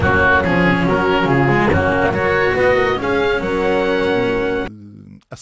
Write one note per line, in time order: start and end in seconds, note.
0.00 0.43 F#3
0.00 0.43 A#3
0.00 0.83 C#4
0.00 0.43 F#4
0.43 0.86 F3
0.43 1.48 C#4
0.43 0.86 G#4
0.83 1.25 F#3
0.83 1.26 F#4
0.83 1.28 A#4
1.25 1.67 C#3
1.25 1.69 F4
1.25 1.71 G#4
1.48 1.69 G#3
1.69 2.10 F#2
1.69 2.13 A#3
1.69 2.12 C#4
1.69 2.13 F#4
2.10 2.53 F#3
2.10 2.95 F#4
2.10 2.54 A#4
2.10 2.56 C#5
2.54 2.97 B3
2.54 2.75 B4
2.54 3.01 D#5
2.75 2.96 A#4
2.95 4.66 C#4
2.95 3.40 G#4
2.95 3.42 F5
3.02 3.40 C#4
3.40 4.68 F#3
3.40 4.68 A#4
3.40 4.68 F#5